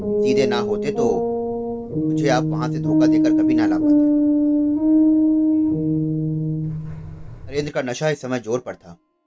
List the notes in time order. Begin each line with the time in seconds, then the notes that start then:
0.00 G#3
0.94 A#3
1.92 D#3
2.83 D#4
3.81 D4
4.75 D#4
5.71 D#3